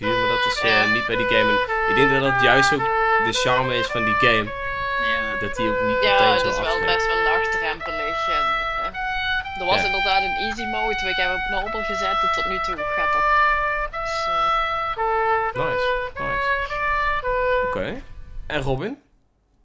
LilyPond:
\new Staff \with { instrumentName = "oboe" } { \time 4/4 \tempo 4 = 108 b'4 d''4 b'4 a'4 | g'4 a'4 b'8 c''8 d''4 | cis''2 b'2 | a'2 e''2 |
fis''4 g''2 fis''4~ | fis''4 e''2 d''4~ | d''4 e''2 a'4 | b'4 cis''4 d''4 b'4 | }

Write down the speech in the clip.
uur, maar dat is niet bij die game. En ik denk dat dat juist ook de charme is van die game, Ja. dat die ook niet Ja, meteen het zo is wel best wel laagdrempelig. En, eh, er was Ja. inderdaad een easy mode, ik heb hem op normal gezet en tot nu toe gaat dat. Dus, eh, Nice, nice. Oké. En Robin?